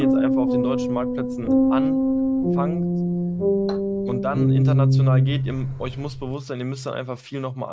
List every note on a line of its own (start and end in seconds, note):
0.00 0.46 C4
0.46 1.43 B3
1.46 2.42 C4
2.42 3.39 F3
3.39 4.33 G3
4.33 5.30 C3